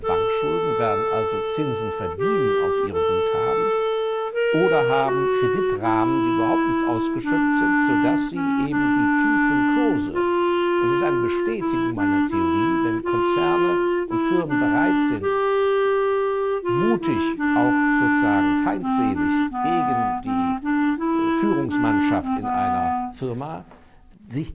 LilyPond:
\new Staff \with { instrumentName = "clarinet" } { \time 4/4 \tempo 4 = 83 a'2. g'4 | a'2 ais'4 fis'4 | e'2 d'4. cis'8 | d'2 f'2 |
e'8 d'8 e'4 f'4. e'8 | d'4 g'2 f'8 e'8 | d'2 c'8 d'8 b4 | c'8 d'8 e'4 d'8. c'16 b4 | }